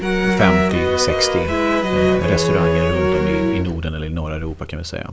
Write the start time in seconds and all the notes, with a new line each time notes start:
0.00 F#3 F#4 A#4 F#5
0.38 E5
0.69 B3 B4 D#5
1.08 A#3
1.46 G#3 E4 E5
1.82 F#3 F#4 D#5
2.20 E3 G#4 C#5
2.93 F#3 F#4 A#4
3.29 E4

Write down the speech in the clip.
50-60 eh, restauranger runt om i, i Norden eller i norra Europa kan vi säga.